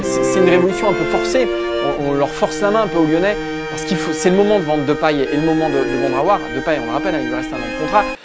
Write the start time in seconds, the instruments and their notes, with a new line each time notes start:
0.00 cello C3, viola E4 G4, violin C5
0.67 cello A3, viola F4 C5, violin F5
1.33 cello A#3, viola A#4, violin D5
1.97 cello D#3, viola D#4, violin G5
4.92 cello D#4
5.25 violin G#5
5.58 cello D4, viola F4
6.21 cello D#4, viola D#4, violin G5
7.51 cello C4, viola C5, violin G#5